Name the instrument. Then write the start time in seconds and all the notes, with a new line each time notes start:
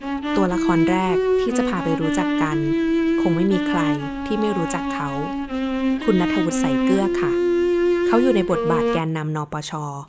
viola
0.00 C#4
0.22 D4
0.51 E4
1.00 F#4
1.49 B3
1.75 C#4
2.00 D4
2.50 E4
3.50 D4
3.98 C#4
5.48 C4
6.00 D#4
6.48 C4
6.98 F4
8.51 A#3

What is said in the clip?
ตัวละครแรกที่จะพาไปรู้จักกันคงไม่มีใครที่ไม่รู้จักเขาคุณนัทวุฒิใส่เกลือค่ะเขาอยู่ในบทบาทแกนนำนปช